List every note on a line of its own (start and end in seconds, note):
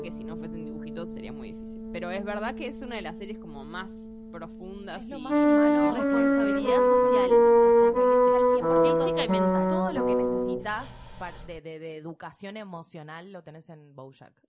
0.00 5.27 A3
5.27 5.93 D4
5.96 6.62 C#4
6.63 7.28 B3
7.28 7.92 A#3
7.92 8.58 B3
8.60 9.26 E3
9.27 9.92 F#3
9.92 10.58 B2